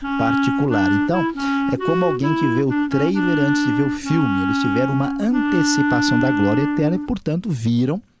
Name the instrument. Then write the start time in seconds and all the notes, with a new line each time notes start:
clarinet
0.02 C#4
0.68 D4
1.10 E4
1.34 C#4
1.77 F#4
2.20 E4
2.67 D4
2.88 C#4
3.12 D4
4.02 C#4
5.30 D4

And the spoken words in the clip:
particular. Então, é como alguém que vê o trailer antes de ver o filme. Eles tiveram uma antecipação da glória eterna e, portanto, viram